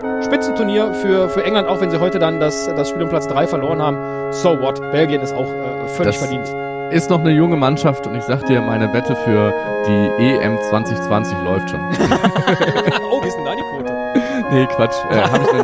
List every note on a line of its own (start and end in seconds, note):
0.00 1.21 C4
0.00 1.21 D#4
0.00 0.60 A4
0.00 1.21 F#5
0.62 9.03 G#4
1.21 8.40 C#4
1.21 3.63 C#4
1.21 4.81 E5
3.63 7.23 C#3
4.81 8.41 F5
7.24 8.42 C#4
8.40 9.02 C4
8.40 10.80 D#4
8.40 11.98 G#5
9.02 9.62 A#3
9.02 9.64 A#4
9.63 10.82 G#3
9.63 10.81 C5
10.81 12.02 F3
10.81 12.03 C#4
10.81 13.81 C#5
11.98 12.62 F#3
11.98 14.42 F#4
11.98 13.79 A#5
12.63 13.19 G#3
13.19 13.78 A#3
13.78 14.38 B3
13.78 14.42 D#5
13.78 15.63 G#5
14.42 15.63 C#4
14.42 15.62 F4
14.42 15.02 C#5
15.04 15.63 B4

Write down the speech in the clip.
Spitzenturnier für, für England, auch wenn sie heute dann das, das Spiel um Platz drei verloren haben. So what? Belgien ist auch äh, völlig das verdient. Ist noch eine junge Mannschaft und ich sag dir, meine Wette für die EM 2020 läuft schon. oh, wie ist denn da die Quote? Nee, Quatsch, äh, habe ich noch